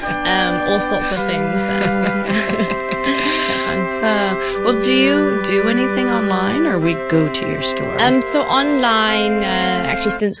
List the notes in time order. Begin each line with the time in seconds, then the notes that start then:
0.00 B3 D4 D5 G5
1.14 G3 G4 B4 F5
2.27 C4 C5 E5
4.50 G3 B4 D5
6.79 C4 C5 E5
7.93 A#3
9.05 A3 C4 F5